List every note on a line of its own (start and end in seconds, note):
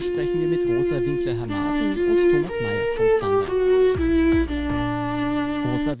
0.00 1.48 F4
1.48 1.96 D4
1.96 2.45 F4
2.48 2.96 A#4
2.96 3.20 A4
3.20 3.45 G4
3.47 3.97 F#4
3.98 4.47 E4
4.48 5.94 D4